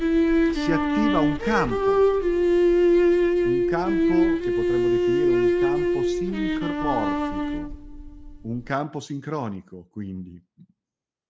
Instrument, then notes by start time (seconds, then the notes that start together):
viola
0.00 E4
0.55 D4
1.40 A#4
1.69 G4
2.20 F4
3.85 E4
4.40 F4
6.33 D#4
6.60 D4